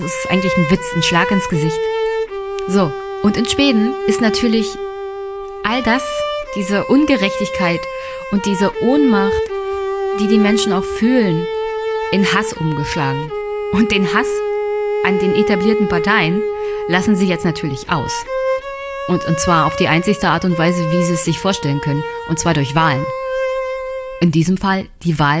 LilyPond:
\new Staff \with { instrumentName = "violin" } { \time 4/4 \tempo 4 = 79 c''4 b'4 a'4 g'4~ | g'2.~ g'8 d''8~ | d''8 c''2~ c''8 ais'8 a'8~ | a'8 g'2 a'4.~ |
a'8 ais'4 gis'2~ gis'8~ | gis'2.~ gis'8 ais'8 | c''8 cis''2~ cis''8 c''4 | ais'2 c''2 | }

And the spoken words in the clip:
ist eigentlich ein Witz, ein Schlag ins Gesicht. So. Und in Schweden ist natürlich all das, diese Ungerechtigkeit und diese Ohnmacht die die Menschen auch fühlen, in Hass umgeschlagen. Und den Hass an den etablierten Parteien lassen sie jetzt natürlich aus. Und, und zwar auf die einzigste Art und Weise, wie sie es sich vorstellen können. Und zwar durch Wahlen. In diesem Fall die Wahl